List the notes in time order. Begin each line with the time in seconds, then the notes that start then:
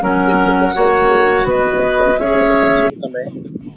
0.00 F#3 C#4 A#4 F#5
0.73 A#3 F#4 C#5
1.43 B3 B4
1.50 D#5
2.18 C#4 G#4 C#5 E5